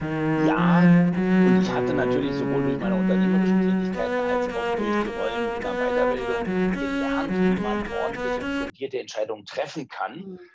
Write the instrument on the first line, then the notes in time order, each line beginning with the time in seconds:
cello
0.01 D#3
0.56 F3
1.16 F#3
1.65 B2
2.22 C#3
2.82 F#3
3.94 B3
4.50 A#3
4.77 G#3
5.05 A#3
5.62 B3
6.17 A#3
6.46 F#3
6.74 C#4
7.28 F#3
7.57 G#3
7.86 A#3
8.15 B3
8.41 C#4